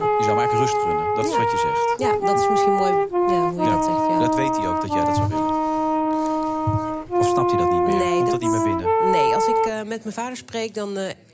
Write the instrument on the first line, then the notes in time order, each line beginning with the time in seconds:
saxophone
0.00 G#4
1.30 A#4
1.99 G#4
2.18 G4
3.08 F4
3.54 D#4
4.86 D4
5.27 D#4
7.07 F4
8.38 E4
8.81 A4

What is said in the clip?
Je zou hem eigenlijk rust gunnen. Dat is wat je zegt. Ja, dat is misschien mooi ja, hoe je Ja. dat zegt. Ja. Dat weet hij ook dat jij dat zou willen. Of snapt hij dat niet meer? Nee, Komt dat, dat- niet meer binnen? Nee, als ik eh, met mijn vader spreek, dan, eh,